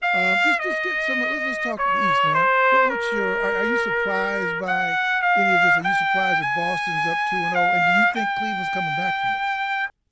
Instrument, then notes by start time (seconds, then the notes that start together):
trumpet
0.02 F5
0.59 D#5
1.77 C#5
2.34 C5
2.89 A#4
4.66 F#5
5.22 F5
5.83 G5
6.41 G#5
7.54 F5
8.14 G5